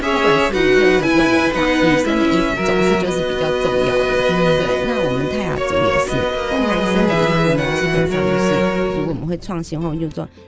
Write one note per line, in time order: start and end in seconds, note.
0.00 0.50 C#4
0.00 0.51 G#4
0.00 0.51 C#5
0.00 0.52 E5
0.51 1.01 D#4
0.51 1.02 F#4
0.51 2.53 B4
0.51 1.02 F#5
1.01 1.51 E4
1.01 1.52 E4
1.01 1.52 G#5
1.52 2.04 B3
1.52 2.03 D#4
1.52 2.04 F#5
2.04 2.57 C#4
2.04 2.53 E4
2.04 3.04 E5
2.53 3.04 F#3
2.53 6.55 F#4
2.53 3.05 A#4
3.04 5.56 B3
3.04 5.55 B4
3.04 5.56 D#5
5.55 6.06 A#3
5.55 6.05 C#5
5.55 6.07 C#5
6.06 6.33 B3
6.06 8.08 B4
6.06 7.08 D#5
6.33 6.58 A#3
6.55 6.83 G#3
6.55 7.56 G#4
6.83 7.07 F#3
7.07 7.58 E3
7.07 7.57 E5
7.57 7.83 D#3
7.57 9.12 F#4
7.57 8.07 F#5
7.83 8.08 E3
8.08 9.09 F#3
8.08 9.10 A#4
8.08 9.11 C#5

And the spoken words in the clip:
不管是任何一个文化，女生的衣服总是就是比较重要的。嗯，对。那我们泰雅族也是，那男生的衣服呢，基本上就是如果我们会创新的话，我们就做